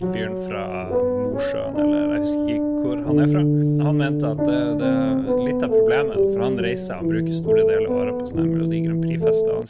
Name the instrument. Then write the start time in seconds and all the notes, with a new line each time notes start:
tuba
0.00 F#3
0.90 B3
1.33 C#4
1.74 D4
3.05 D3
4.38 D4
4.80 C4
5.26 B3
5.69 A3
6.14 G3
6.58 F#3
7.00 E3
7.46 A3
7.87 B3
8.34 E3
9.20 A3